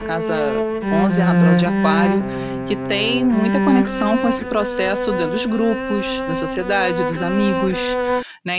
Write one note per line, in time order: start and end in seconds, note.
0.00 0.81 A3
0.81 1.09 G3
1.09 1.64 F3
1.65 2.19 G3
2.19 3.30 C3
3.32 3.86 G3
3.86 4.41 C4
4.42 5.49 B3
5.49 6.59 C4
6.59 7.14 B3
7.15 7.70 C4
7.70 8.23 B3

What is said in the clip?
casa 11 é natural de Aquário, que tem muita conexão com esse processo dentro dos grupos, da sociedade, dos amigos, né?